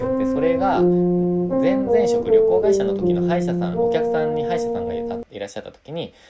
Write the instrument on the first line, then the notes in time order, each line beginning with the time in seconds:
tuba
0.00 C4
0.75 F3
1.49 C4
1.86 A#3
2.27 A3
2.62 G3
3.00 F3
3.73 A#3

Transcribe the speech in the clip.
で、それが、前々職、旅行会社の時の歯医者さん、お客さんに歯医者さんがいらっしゃった時に、